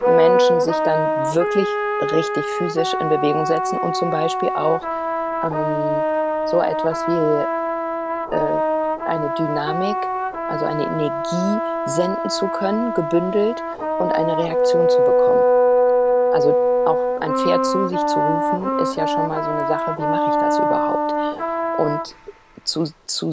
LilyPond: \new Staff \with { instrumentName = "trombone" } { \time 4/4 \tempo 4 = 87 b4 dis'4 gis'2 | fis'2. e'4 | dis'2 e'2 | dis'4 e'4 fis'4 e'4~ |
e'1 | dis'4 b2.~ | b4 c'4 d'4 c'8 d'8 | e'4 d'2 e'4 | }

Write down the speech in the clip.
Menschen sich dann wirklich richtig physisch in Bewegung setzen und zum Beispiel auch ähm, so etwas wie äh, eine Dynamik, also eine Energie senden zu können, gebündelt und eine Reaktion zu bekommen. Also auch ein Pferd zu sich zu rufen, ist ja schon mal so eine Sache, wie mache ich das überhaupt? Und zu, zu